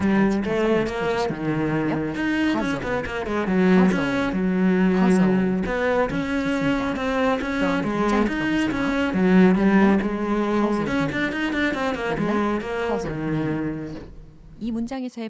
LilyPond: \new Staff \with { instrumentName = "cello" } { \time 4/4 \tempo 4 = 138 g4 a4 ais4 dis4~ | dis4 dis'4 cis'8 b8 ais8 gis8 | fis4 cis'4 fis2~ | fis4 b4 cis'2 |
c'4 cis'4 gis4 dis'4 | cis'4 fis4 g4 gis4~ | gis4 cis'8 d'8 dis'8 d'8 c'8 ais8 | gis4 ais4 dis2 | }